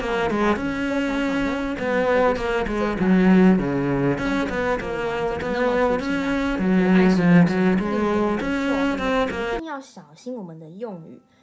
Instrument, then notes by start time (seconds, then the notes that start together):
cello
0.00 A#3
0.30 G#3
0.56 C#4
1.79 B3
2.36 A#3
2.67 G#3
2.99 F#3
3.58 C#3
4.18 C#4
4.49 B3
4.80 A#3
5.41 B3
5.99 C#4
6.59 F#3
7.17 F3
7.48 F#3
7.79 G#3
8.40 C#4
8.98 C4
9.30 A#3